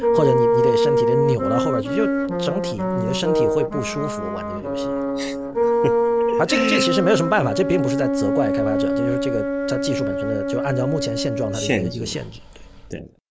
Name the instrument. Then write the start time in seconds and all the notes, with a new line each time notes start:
bassoon
0.00 A#3
1.37 C4
1.83 C#4
2.28 F3
2.77 F#3
3.21 D#3
3.70 G#3
4.61 C#3
5.53 A#3
6.47 C4
7.36 C#4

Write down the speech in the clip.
或者你你得身体得扭到后边去，就整体你的身体会不舒服玩这个游戏。啊，这个这其实没有什么办法，这并不是在责怪开发者，这就是这个它技术本身的，就按照目前现状它的一个一个限制。对对，